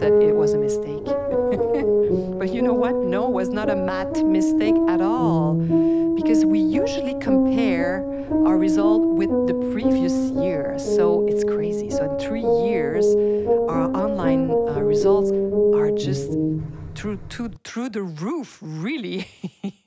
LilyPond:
\new Staff \with { instrumentName = "tuba" } { \time 4/4 \tempo 4 = 116 gis2 cis'8 b8 ais8 gis8 | fis4 b2 cis'4 | dis'4 e'4 e4 e'4 | dis'4 cis'4 c'4 cis'4 |
dis'4 e'4 b4 c'4 | cis'4 gis2 cis'4 | ais4 gis4 ais8 c'8 cis'8 c'8 | ais8 gis8 g4 gis4 cis8 dis8 | }